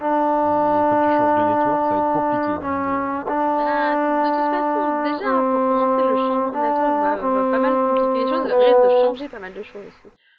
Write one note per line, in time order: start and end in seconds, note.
0.00 2.60 D4
2.60 3.25 C#4
3.27 5.22 D4
5.22 6.52 C4
6.52 7.17 D4
7.20 8.48 C4
8.48 9.13 B3